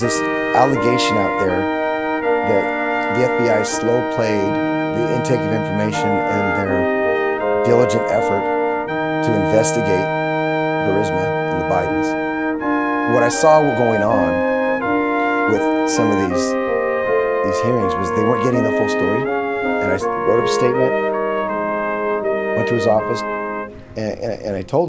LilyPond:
<<
  \new Staff \with { instrumentName = "trumpet" } { \time 4/4 \tempo 4 = 81 dis''4 f''4 g''4 f''4~ | f''4 g''2. | f''4 dis''4 f''2 | g''1~ |
g''4 gis''4 g''4 gis''4 | f''4 g''4 dis''2 | cis''4 dis''4 f''4 cis''4 | dis''8 cis''8 c''4 dis''4 c''4 | }
  \new Staff \with { instrumentName = "horn" } { \time 4/4 ais'1~ | ais'1~ | ais'8 gis'8 g'4 c''4 ais'4~ | ais'1~ |
ais'2. c''4 | ais'2 c''2 | ais'4 gis'2 ais'4~ | ais'4 gis'4 ais'4 gis'4 | }
  \new Staff \with { instrumentName = "trombone" } { \time 4/4 g'4 f'4 dis'4 d'4~ | d'4 dis'2. | d'4 dis'2 d'4 | dis'1~ |
dis'4 f'4 dis'2 | f'4 dis'8 f'8 g'4 f'4~ | f'4 dis'4 cis'8 dis'8 f'4 | dis'1 | }
  \new Staff \with { instrumentName = "tuba" } { \time 4/4 dis'4 d'4 dis'4 ais4~ | ais4 dis'4 dis2 | ais4 c'8 ais8 gis4 ais4 | dis1 |
dis'4 d'4 cis'4 c'4 | d'4 dis'8 d'8 c'8 ais8 a4 | ais4 c'4 cis'8 c'8 ais8 gis8 | g4 gis4 g4 gis4 | }
>>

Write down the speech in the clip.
this allegation out there that the FBI slow played the intake of information and their diligent effort to investigate Burisma and the Bidens. What I saw going on with some of these these hearings was they weren't getting the full story. And I wrote up a statement, went to his office, and, and, and I told